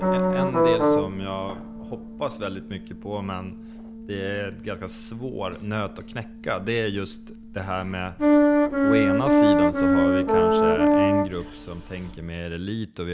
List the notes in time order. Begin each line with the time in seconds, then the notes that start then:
0.00 F#3
0.52 E3
0.78 D3
1.01 A3
8.18 D4
8.70 C#4
9.25 D4
9.72 C#4
10.26 A3
10.76 D4